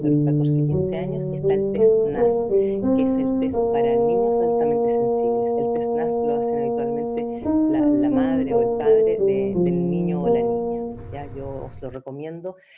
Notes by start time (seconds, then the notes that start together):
0.00 D3
0.72 F#3
1.42 G3
1.76 A3
2.16 A#3
2.49 G3
2.82 C4
3.53 A#3
7.44 D#4
7.78 D4
8.11 C4
8.50 A#3
8.82 A3
9.18 G3
9.54 F3
10.23 A#3